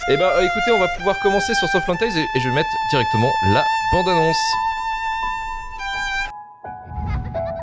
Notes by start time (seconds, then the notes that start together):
0.00 F5
0.99 G5
1.92 A5
5.78 G5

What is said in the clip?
Eh ben, euh, écoutez, on va pouvoir commencer sur Softland Tales et, et je vais mettre directement la bande-annonce.